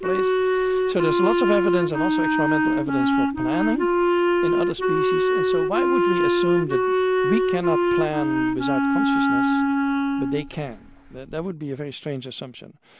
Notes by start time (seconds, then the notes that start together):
0.00 F#4
0.95 F4
1.90 D#4
2.84 C#4
3.32 D#4
3.77 F4
4.78 F#4
5.71 F4
6.67 F#4
7.60 F4
8.08 D#4
8.55 C#4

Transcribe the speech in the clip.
place. So there's lots of evidence and also experimental evidence for planning in other species. And so why would we assume that we cannot plan without consciousness? But they can. That, that would be a very strange assumption.